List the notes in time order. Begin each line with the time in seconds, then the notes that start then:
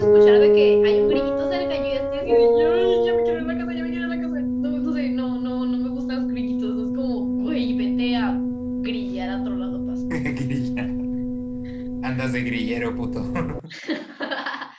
0.00 G#3
1.12 C#4
2.27 A#3
3.38 B3